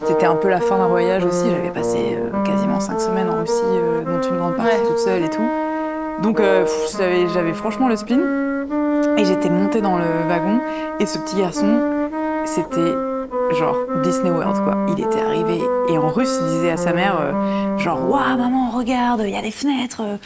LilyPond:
\new Staff \with { instrumentName = "bassoon" } { \time 4/4 \tempo 4 = 104 dis4 ais4 f4 ais,4 | g4 a4 ais4 c'4 | ais4 dis'2 dis4 | gis2 cis'4 d'4~ |
d'4 dis'2. | d'4 dis'4 c'4 b4 | c'4 g4 a4 b4 | c'4 f4 g4 c4 | }